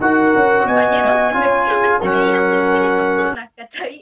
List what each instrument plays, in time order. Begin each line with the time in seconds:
0.00 tuba D#4, trombone F#4, horn A#4, trumpet F#5
0.35 tuba C#4
0.66 tuba B3, horn D#5, trumpet G#5
1.33 tuba C#4, trombone F4, horn C#5
1.68 horn G#4
1.98 tuba F#3, trombone C#4, horn A#4
2.05 trumpet F#5